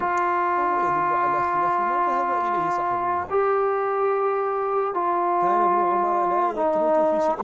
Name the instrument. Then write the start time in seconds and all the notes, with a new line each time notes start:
trombone
0.00 F4
3.30 G4
4.94 F4
6.55 D#4